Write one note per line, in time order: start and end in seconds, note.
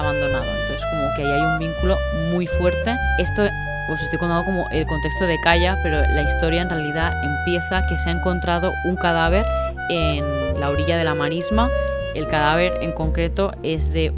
0.01 0.41 C5
0.41 0.80 D5
0.80 1.21 E5
1.22 1.60 F5
1.60 2.41 D5
2.45 2.85 C5
2.85 3.22 G5
3.22 4.85 G#5
4.86 5.46 A#5
5.46 5.66 A5
5.68 6.47 G5
6.47 8.50 F#5
8.52 8.93 G5
8.94 9.31 F#5
9.31 9.71 E5
9.75 9.93 F#5
9.93 10.14 E5
10.16 10.53 D5
10.53 10.94 C#5
10.96 11.36 B4
11.36 12.17 C#5
12.17 12.98 D#5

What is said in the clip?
ha abandonado. Entonces como que ahí hay un vínculo muy fuerte. Esto os estoy contando como el contexto de Kaya, pero la historia en realidad empieza que se ha encontrado un cadáver en la orilla de la marisma. El cadáver en concreto es de